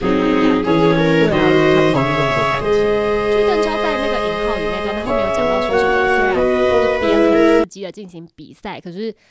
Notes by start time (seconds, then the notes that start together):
0.00 F#3 C4 D#4 G#4
0.63 E3 C#4 G#4 C#5
0.98 A#4
1.28 D#3 F#4 C5 D#5
1.93 C#3 G#4 C#5 E5
2.60 G#3 C5 D#5
5.06 C#4 C#5 E5
5.37 B3
5.69 A#3 F#4 F#5
6.33 B3 B4 D#5
6.70 A#3
6.99 G#3 E4 E5
7.33 A#4